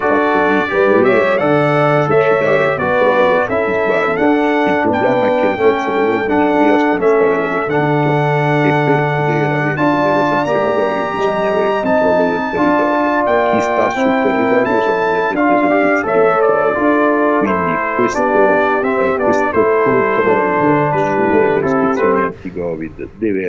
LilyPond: <<
  \new Staff \with { instrumentName = "trumpet" } { \time 4/4 \tempo 4 = 86 d''4. e''8 fis''4 e''4 | d''4 e''4 fis''4 g''4~ | g''4 fis''4 e''4 fis''4~ | fis''2 a''4 ais''4~ |
ais''4 a''2 g''4~ | g''4 a''4 f''4 e''8 d''8~ | d''4 c''4 d''4 e''8 d''8 | c''2 b'4 a'8 b'16 c''16 | }
  \new Staff \with { instrumentName = "horn" } { \time 4/4 a'4 b'8 cis''8 d''4 cis''4 | b'4 a'2 b'4 | a'1~ | a'2 d''2 |
dis''2 d''2 | c''8 ais'8 a'4 d''4 cis''4 | a'2 g'2 | a'2 g'2 | }
  \new Staff \with { instrumentName = "trombone" } { \time 4/4 fis'4 g'4 a'4. g'8 | fis'4 e'4 d'2 | cis'4 d'4 cis'4 d'4~ | d'2 f'4 g'4~ |
g'4 dis'4 f'2 | e'2 f'8 g'8 a'4 | f'4 e'4 d'4 c'8 d'8 | e'4 d'2 e'8 c'8 | }
  \new Staff \with { instrumentName = "tuba" } { \time 4/4 d'4 g4 d4 a4 | b4 cis'4 d'4 b4 | a4 d'4 a4 d4~ | d2 d'4 ais4 |
g4 c'4 d'4 ais4 | c'4 cis'4 d'4 a4 | d'4 a4 b4 c'8 b8 | a8 g8 fis8 d8 g8 a8 c'8 a8 | }
>>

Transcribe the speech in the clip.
fatto di voler esercitare il controllo su chi sbaglia. Il problema è che le forze dell'ordine non riescono a stare dappertutto e per poter avere potere sanzionatorio bisogna avere il controllo del territorio. Chi sta sul territorio sono gli addetti ai servizi di controllo. Quindi questo, eh, questo controllo sulle prescrizioni anti-Covid deve